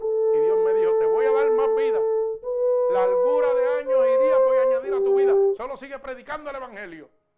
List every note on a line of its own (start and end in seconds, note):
0.00 2.42 A4
2.42 3.85 B4
3.85 4.81 C5
4.84 5.56 G4